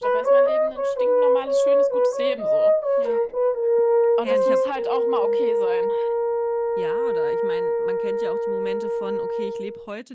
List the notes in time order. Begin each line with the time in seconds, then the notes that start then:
0.01 B4
0.24 C#5
0.46 D#5
0.74 C#5
0.96 B4
1.43 C#5
1.90 B4
2.12 C#5
2.38 D#5
2.82 C#5
3.04 A#4
3.32 B4
3.55 A#4
4.24 C5
4.75 A#4